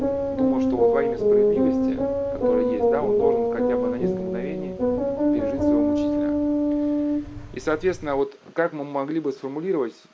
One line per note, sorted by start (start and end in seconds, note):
0.00 0.36 C#4
0.36 0.76 C4
0.77 1.17 A#3
1.19 1.55 G#3
1.55 1.95 C4
1.97 2.37 C#4
2.41 2.79 B3
2.79 2.99 A#3
3.01 3.19 G#3
3.19 3.57 A#3
3.57 3.97 B3
4.00 4.79 F#3
4.79 4.97 B3
4.97 5.17 C#4
5.17 5.37 D4
5.38 5.58 C#4
5.58 7.18 D4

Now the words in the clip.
думал, что вот во имя справедливости, которая есть, да, он должен хотя бы на несколько мгновений пережить своего мучителя. И, соответственно, вот как мы могли бы сформулировать